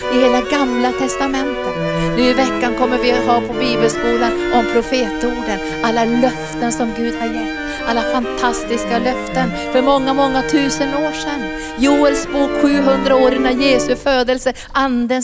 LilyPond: <<
  \new Staff \with { instrumentName = "violin" } { \time 4/4 \tempo 4 = 137 d''4 fis''4. e''8 d''4~ | d''4 e''4 cis''2 | d''4 e''4 f''4 g''4~ | g''1~ |
g''16 f''8 g''2 dis''4~ dis''16~ | dis''8. f''2 g''4~ g''16~ | g''2. f''8 e''8 | d''4 e''2 d''4 | }
  \new Staff \with { instrumentName = "violin" } { \time 4/4 b'4 cis''8 b'8 cis''4 b'4~ | b'2 a'2 | f'4 ais'2.~ | ais'1~ |
ais'4.~ ais'16 d''4 g'4 c''16~ | c''4.~ c''16 ais'2~ ais'16~ | ais'2. a'4 | f'4 ais'4 a'8 g'8 fis'4 | }
  \new Staff \with { instrumentName = "viola" } { \time 4/4 fis'1 | e'1 | a4 f'2 dis'4~ | dis'1~ |
dis'4.~ dis'16 d'4 dis'4~ dis'16~ | dis'4.~ dis'16 d'4 dis'4~ dis'16~ | dis'2. f'8 e'8 | d'2 cis'4 d'4 | }
  \new Staff \with { instrumentName = "cello" } { \time 4/4 b4 ais2 b4 | e4 gis4 a4 a,4 | d4 d'8 cis'8 d'4 dis'4~ | dis'4 dis2~ dis8. dis'16~ |
dis'4~ dis'16 d'8 c'8 b8 c'8 ais8 gis16~ | gis16 g8 gis8 f8 ais4 dis4~ dis16~ | dis2 dis'4 d'8 cis'8 | ais8 a8 g4 a4 d4 | }
>>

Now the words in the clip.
i hela gamla testamentet. Nu i veckan kommer vi ha på bibelskolan om profetorden, alla löften som Gud har gett. Alla fantastiska löften för många, många tusen år sedan. Joels bok 700 år innan Jesu födelse, anden